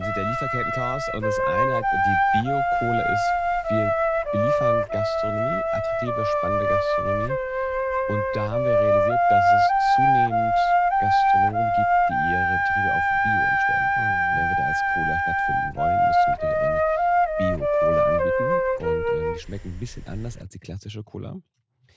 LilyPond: \new Staff \with { instrumentName = "flute" } { \time 4/4 \tempo 4 = 99 e''2 c''4 g''4 | f''2 e''4 d''4 | e''2 d''2 | c''2 d''4 f''4 |
g''4 f''4 g''4 f''4 | g''1~ | g''2 f''4 dis''4 | f''8 dis''8 d''4 c''4 ais'4 | }